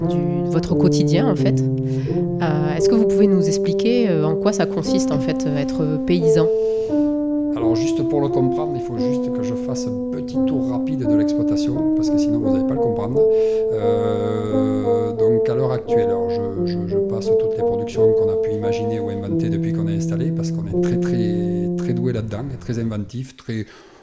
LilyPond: \new Staff \with { instrumentName = "tuba" } { \time 4/4 \tempo 4 = 87 f4 d4 c4 f4 | g2. c'4~ | c'4 a4 d'4 e'4 | f'4 b2 c'4 |
d'4 dis'8 d'8 c'8 ais8 a4 | ais4 c'8 ais8 a4 ais4 | f8 g8 a8 ais8 a4 ais4 | e2 f2 | }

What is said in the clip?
votre quotidien en fait, euh, est-ce que vous pouvez nous expliquer euh, en quoi ça consiste en fait être paysan? Alors juste pour le comprendre, il faut juste que je fasse un petit tour rapide de l'exploitation, parce que sinon vous n'allez pas le comprendre. Euh, donc à l'heure actuelle, alors je, je, passe toutes les productions qu'on a pu imaginer ou inventer depuis qu'on est installé, parce qu'on est très très très doué là-dedans, très inventif, très